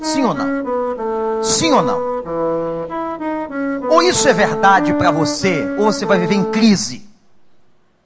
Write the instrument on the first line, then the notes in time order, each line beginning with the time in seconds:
bassoon
0.00 D#4
0.32 C#4
0.63 B3
0.96 A3
1.58 B3
2.24 E3
2.88 E4
3.19 D#4
3.49 C#4
3.80 B3
4.12 A3
4.74 D4
5.40 C#4
6.02 A3